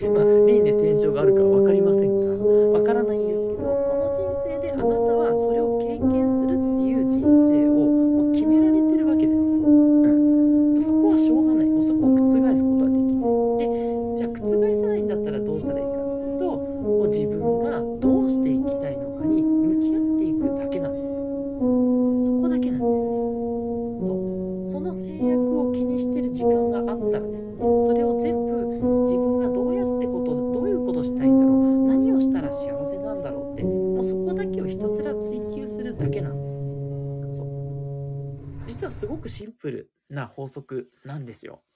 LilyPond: \new Staff \with { instrumentName = "tuba" } { \time 4/4 \tempo 4 = 50 gis4 g4 gis4 cis'4 | ais4 c'4 d'4 dis'4 | d'4 dis'4 c'4 ais4 | gis4 cis'4 gis8 ais8 c'8 cis'8 |
dis'4 cis'4 b4 ais4 | fis4 b4 ais8 gis8 ais4 | b2 c'4 cis'4 | fis4 gis4 cis2 | }